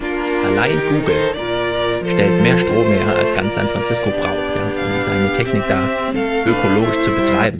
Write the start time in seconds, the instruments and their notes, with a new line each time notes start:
0.00 cello A#3, viola D4, violin F4 A#4
0.65 cello D#3, viola D#4, violin G4
1.01 violin A4 C5
1.33 cello A#2, viola F4, violin A#4 D5
2.00 cello F3, violin A4 C5
2.71 cello A3, violin C5
3.39 cello A#3, violin A#4 D5
4.08 cello B3, viola D4, violin G4
4.75 violin F5
5.42 viola C4, cello C4, violin E5
6.13 cello A3, violin A4 F5
6.46 viola D4, violin B4
6.81 viola E4, violin C5 E5
7.17 cello G3